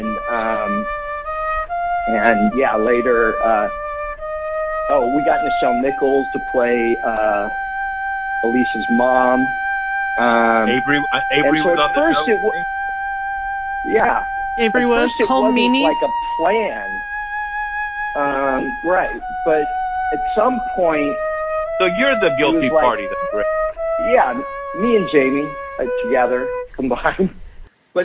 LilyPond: \new Staff \with { instrumentName = "flute" } { \time 4/4 \tempo 4 = 72 d''4. dis''8 f''4 d''4~ | d''4 dis''4 f''4 g''4~ | g''1~ | g''1~ |
g''2 ais''2 | gis''2. fis''4~ | fis''4 dis''4 e''4 dis''8 cis''8 | dis''8 e''8 cis''2 b'4 | }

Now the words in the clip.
and, um, and yeah, later, uh, oh, we got Nichelle Nichols to play, uh, Elisa's mom. Um, Avery uh, Avery so was at on the first show. it wa- yeah. Avery At was first it wasn't like a plan. Um, right. But at some point, so you're the guilty like- party then, right? yeah, me and Jamie uh, together combined. But